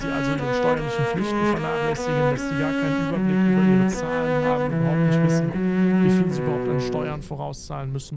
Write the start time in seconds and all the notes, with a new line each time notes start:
0.00 C#4
0.38 B3
0.78 A#3
1.19 G#3
1.57 A#3
1.96 B3
2.36 C#4
3.14 F#3
3.94 B3
4.70 E3
5.53 F#3
6.31 B2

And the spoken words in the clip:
sie also ihre steuerlichen Pflichten vernachlässigen, dass sie gar keinen Überblick über ihre Zahlen haben, überhaupt nicht wissen, wie viel sie überhaupt an Steuern vorauszahlen müssen